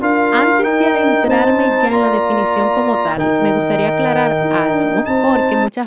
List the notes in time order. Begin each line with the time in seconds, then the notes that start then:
0.00 D4 F4 A#4 F5
0.63 D#4 G5
0.92 D4
1.26 C4 C5 A5
1.88 A#3 F4 D5 A#5
3.15 D#3 D#4 A#4 G5
4.40 D#4
4.72 D4
5.05 C4 C5 A5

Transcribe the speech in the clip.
Antes de adentrarme ya en la definición como tal, me gustaría aclarar algo, porque muchas